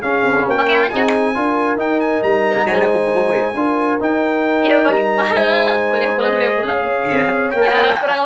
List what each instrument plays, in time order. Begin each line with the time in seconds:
0.00 trombone C#4, tuba C#4, horn G#4, trumpet F5
0.22 tuba C4
0.46 tuba A#3, horn A#4, trumpet G5
0.89 tuba C4, trombone D#4, horn G#4, trumpet G#5
1.34 tuba D4, trombone F4, horn A#4
1.76 tuba D#4, trombone D#4, trumpet G5
2.00 trumpet G#5
2.23 tuba G3, trumpet A#5
2.66 tuba G#3, horn C5, trumpet G#5
3.54 tuba D4, trombone F4, horn A#4
4.00 trombone D#4, tuba D#4, trumpet G5
4.88 tuba G3, trumpet A#5
5.31 tuba G#3, horn C5, trumpet G#5
6.20 trombone G#4, trumpet D#5
6.63 tuba C#4, horn C#5, trumpet F5
7.11 tuba C4
7.51 tuba A#3, trombone A#4, trumpet G5